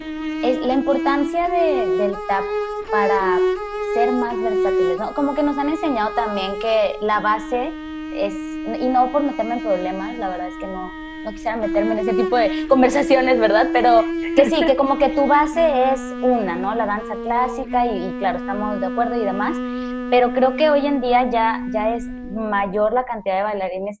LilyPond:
\new Staff \with { instrumentName = "viola" } { \time 4/4 \tempo 4 = 84 dis'4 e'4 fis'4 gis'4 | a'8 fis'8 gis'4 fis'4 gis'4~ | gis'2 dis'2~ | dis'1~ |
dis'16 e'8 fis'8 dis'8 e'2~ e'16~ | e'8. dis'4 b2 ais16~ | ais8. b2.~ b16~ | b1 | }